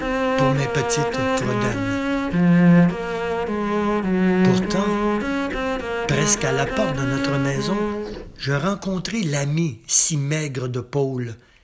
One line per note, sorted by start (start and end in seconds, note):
0.00 0.56 C4
0.56 1.12 A#3
1.12 1.41 C4
1.43 1.72 G#3
1.72 2.31 C#4
2.32 2.90 F3
2.90 3.47 A#3
3.47 4.03 G#3
4.03 4.61 F#3
4.65 5.21 G#3
5.21 5.50 C#4
5.53 5.80 C4
5.80 6.09 A#3
6.11 6.37 G#3
6.37 6.66 A#3
6.69 6.95 C4
6.95 7.53 C#4
7.54 8.12 G#3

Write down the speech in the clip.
pour mes petites fredaines. Pourtant, presque à la porte de notre maison, je rencontrai l'ami si maigre de Paul,